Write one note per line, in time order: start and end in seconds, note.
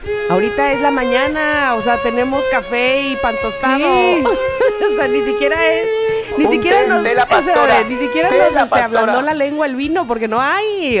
0.04 0.68 G#4
0.68 0.99 A#4
0.99 1.32 C5
1.34 2.32 C#5
2.32 2.61 C5
2.61 3.93 C#5
3.99 4.62 C5
4.62 5.57 G#4
5.57 6.23 A4
6.26 7.25 G#4
7.27 7.90 C#5
7.90 8.56 B4